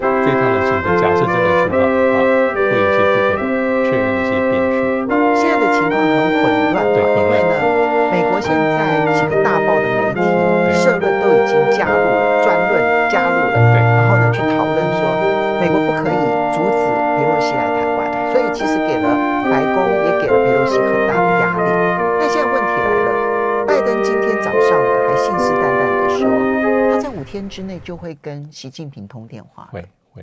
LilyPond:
<<
  \new Staff \with { instrumentName = "trumpet" } { \time 4/4 \tempo 4 = 71 c''4. d''8 e''4 d''4 | e''2 f''4 g''4 | f''2 g''8. f''16 dis''4 | f''4 g''4 f''2~ |
f''4 g''2 f''4~ | f''2 g''2 | f''8 dis''8 f''8 dis''8 d''2 | dis''2 d''4 dis''4 | }
  \new Staff \with { instrumentName = "horn" } { \time 4/4 g'4 a'8 b'8 c''4 b'4 | c''2 ais'2 | c''4 ais'2. | c''4 ais'4 c''4 ais'4~ |
ais'1~ | ais'2. dis''8 d''8 | c''8 ais'4 a'8 ais'2~ | ais'4 c''4 g'4. c''8 | }
  \new Staff \with { instrumentName = "trombone" } { \time 4/4 e'4 f'4 g'2~ | g'2 f'4 dis'8 d'8 | dis'4 d'4 dis'8 d'8 dis'4 | gis4 ais4 dis'4. c'8 |
d'4 dis'2 d'4~ | d'2 dis'8 f'8 g'4 | c'4 f'2. | g'4 f'2 dis'8 gis'8 | }
  \new Staff \with { instrumentName = "tuba" } { \time 4/4 c'4 f4 c'4 g4 | c'2 d'4 dis'4 | gis4 ais4 dis4 g4 | f4 g4 gis4 ais4 |
ais,4 dis8 f8 g8 dis8 ais4~ | ais2 dis'8 d'8 c'8 ais8 | a8 g8 f4 ais4 gis4 | g4 a4 b4 c'4 | }
>>